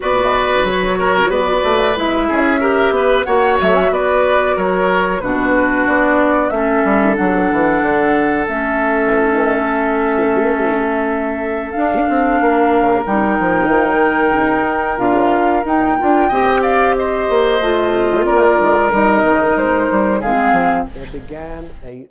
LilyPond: <<
  \new Staff \with { instrumentName = "flute" } { \time 4/4 \tempo 4 = 92 d''4 cis''4 d''4 e''4~ | e''4 fis''8 e''8 d''4 cis''4 | b'4 d''4 e''4 fis''4~ | fis''4 e''2.~ |
e''2 f''2 | g''2. f''4 | g''4. f''8 dis''2 | d''4 dis''4 c''4 f''4 | }
  \new Staff \with { instrumentName = "oboe" } { \time 4/4 b'4. ais'8 b'4. gis'8 | ais'8 b'8 cis''4 b'4 ais'4 | fis'2 a'2~ | a'1~ |
a'2. ais'4~ | ais'1~ | ais'4 dis''8 d''8 c''2 | ais'2. gis'4 | }
  \new Staff \with { instrumentName = "clarinet" } { \time 4/4 fis'2. e'4 | g'4 fis'2. | d'2 cis'4 d'4~ | d'4 cis'2.~ |
cis'2 d'2 | dis'2. f'4 | dis'8 f'8 g'2 f'4~ | f'4 dis'2 c'4 | }
  \new Staff \with { instrumentName = "bassoon" } { \time 4/4 b4 fis4 b8 a8 gis8 cis'8~ | cis'8 b8 ais8 fis8 b4 fis4 | b,4 b4 a8 g8 fis8 e8 | d4 a2.~ |
a2 d'8 c'8 ais4 | g8 f8 dis4 dis'4 d'4 | dis'8 d'8 c'4. ais8 a4 | ais8 gis8 g8 dis8 gis8 g8 gis8 f8 | }
>>